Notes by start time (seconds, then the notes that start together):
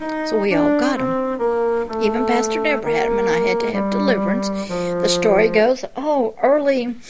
0.00 D#4
0.49 D4
0.95 C4
1.38 A#3
1.88 A3
2.83 A#3
3.72 G3
4.68 F3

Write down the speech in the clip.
So we all got them. Even Pastor Deborah had them, and I had to have deliverance. The story goes, oh, early